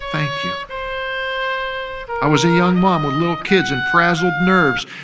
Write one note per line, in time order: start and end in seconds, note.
0.00 0.66 C#5
0.69 2.07 C5
2.08 2.75 A#4
2.75 3.44 D#5
3.47 4.16 F#5
4.16 4.81 F5